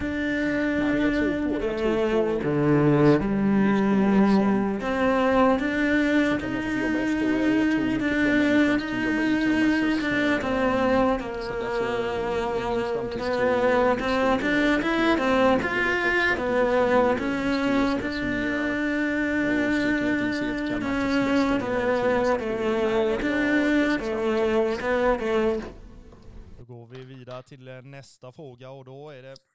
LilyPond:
\new Staff \with { instrumentName = "cello" } { \time 4/4 \tempo 4 = 75 d'2 a4 d4 | g2 c'4 d'4 | dis'2 d'4 dis'4~ | dis'8 d'8 c'4 ais2~ |
ais8 b4 c'8 d'8 e'8 c'8 f'8~ | f'8 b4 cis'4 d'4.~ | d'2 cis'4 b4 | a4 d'4 a4 b8 a8 | }